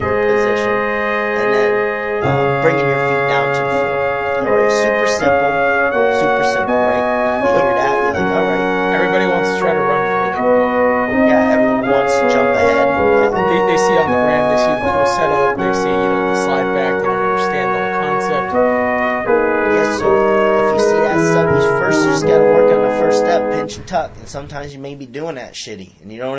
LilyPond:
<<
  \new Staff \with { instrumentName = "trumpet" } { \time 4/4 \tempo 4 = 81 dis''2. f''4~ | f''2 dis''4 f''4 | fis''4 gis''2 fis''4~ | fis''4 cis''4 dis''2 |
f''2 ais''4 gis''4~ | gis''4 fis''2 cis''4~ | cis''4 dis''4 b'4 cis''4 | b'4 ais'4 gis'2 | }
  \new Staff \with { instrumentName = "horn" } { \time 4/4 c''2. cis''4~ | cis''2 c''4 cis''4~ | cis''4 dis''4 cis''8 gis'8 ais'4~ | ais'2 b'4 dis''4 |
cis''4. b'8 ais'4 dis''4 | cis''8 gis'8 ais'2.~ | ais'4 b'4 dis'4 ais'4~ | ais'8 gis'4 g'8 dis'2 | }
  \new Staff \with { instrumentName = "trombone" } { \time 4/4 gis'1~ | gis'1 | fis'2 f'4 cis'4~ | cis'4 fis'2 dis'4 |
gis'4 cis'4 fis'2 | f'4 cis'2 fis'4~ | fis'2 gis'4 dis'4~ | dis'8 e'4 dis'16 cis'16 b2 | }
  \new Staff \with { instrumentName = "tuba" } { \time 4/4 gis2. cis4~ | cis4 cis'4 gis4 cis'4 | ais4 b4 cis'4 fis4~ | fis2 b4 c'4 |
cis'8 b8 ais8 gis8 fis4 b4 | cis'4 fis2.~ | fis4 b4 ais8 gis8 g4 | gis8 e8 cis8 dis8 gis2 | }
>>